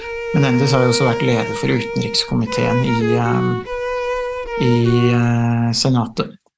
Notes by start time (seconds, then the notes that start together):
0.00 A#4
2.46 B4
2.85 A#4
3.01 G#4
3.24 F#4
3.65 B4
4.45 A#4
4.84 F#4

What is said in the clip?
Menendez har jo også vært leder for utenrikskomiteen i, eh, i Senatet.